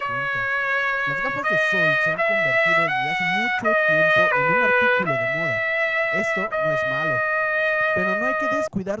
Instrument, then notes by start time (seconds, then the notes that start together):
trumpet
0.00 C#5
1.43 D#5
2.17 E5
2.88 F#5
3.63 D#5
4.31 B4
5.05 E5
6.51 D#5